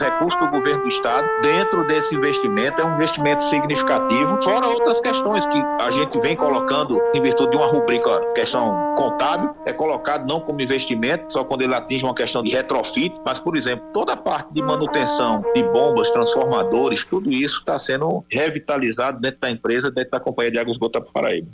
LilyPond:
\new Staff \with { instrumentName = "trombone" } { \time 4/4 \tempo 4 = 113 e'8 f'8 g'4 a'2 | g'4 e'4 d'4 c'4~ | c'4 ais8 c'8 d'4 c'8 ais8 | c'4 ais2. |
d'2 dis'2~ | dis'1~ | dis'2.~ dis'8 c'8 | d'4 ais2. | }